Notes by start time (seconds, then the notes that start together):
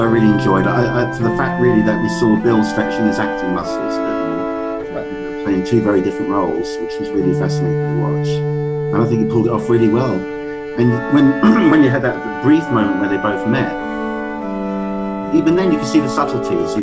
0.00 C3 E4 C5 G5
1.17 F3 F4 A5
1.79 E4
2.38 B3 D4 B4 G5
3.60 C#4 E4 A4 E5
4.80 D4 F#5
7.19 D3
9.62 D4
10.80 A3 C#4 A5
12.01 D4 F#5
12.62 C#4
13.20 B3 B4
13.80 A3
14.40 G3 E5
15.58 A3 C#4 A4
16.19 G4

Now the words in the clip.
I really enjoyed. I, I, for the fact really that we saw Bill stretching his acting muscles a bit more right. you know, playing two very different roles, which was really fascinating to watch. And I think he pulled it off really well. And when when you had that brief moment where they both met, even then you could see the subtleties, you